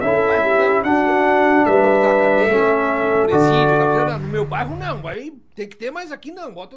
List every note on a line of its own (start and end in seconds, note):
0.00 0.83 C#4
0.00 0.85 E4
0.00 0.42 A4
0.00 0.82 E5
0.42 0.83 G4
0.83 1.65 D4
0.83 2.49 D4
0.83 1.66 F#4
0.83 1.65 F#5
1.65 2.48 G3
1.65 2.48 B4
1.65 3.29 E5
2.48 3.30 A3
2.48 3.30 C#4
2.48 4.14 A4
3.30 4.14 D3
3.30 4.13 F#4
3.30 4.14 D5